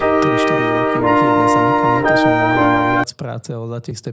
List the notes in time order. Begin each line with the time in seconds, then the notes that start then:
0.00 D#4 G4 A#4 D#5
1.01 D4 F4 A#5
2.03 D#4 G5
2.55 D4 F4